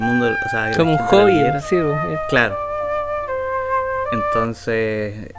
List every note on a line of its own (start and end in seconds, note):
0.00 0.81 G5
0.82 1.60 F5
1.60 2.41 D#5
2.48 3.27 D5
3.27 4.05 C5
4.05 4.45 D5